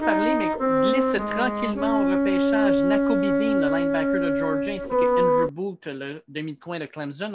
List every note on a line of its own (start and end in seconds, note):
0.00 0.58 D#4
0.58 1.16 C4
1.17 1.74 G#3
1.74 4.89 C#4
4.89 5.47 B3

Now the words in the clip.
parlé, mais glisse tranquillement au repêchage Nakobe Dean, le linebacker de Georgia, ainsi que Andrew Booth, le demi-coin de Clemson.